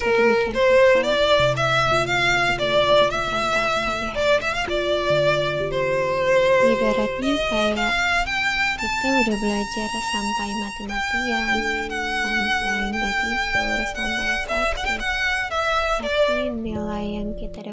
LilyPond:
\new Staff \with { instrumentName = "violin" } { \time 4/4 \tempo 4 = 116 ais'4 c''4 d''4 e''4 | f''4 d''4 e''2 | d''8 e''16 f''16 d''2 c''4~ | c''2 dis''4 f''4 |
g''4 a''4 ais''2~ | ais''4 g''2 fis''4~ | fis''4 g''2 fis''4 | e''8 fis''16 g''16 fis''4 e''4 d''4 | }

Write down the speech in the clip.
sedemikian rupa. Ibaratnya kayak kita udah belajar sampai mati-matian, sampai nggak tidur, sampai sakit, tetapi nilai yang kita